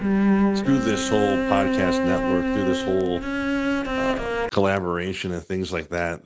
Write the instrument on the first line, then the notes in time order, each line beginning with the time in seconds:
cello
0.00 G3
0.64 C4
3.21 C#4
3.85 C4
4.16 A#3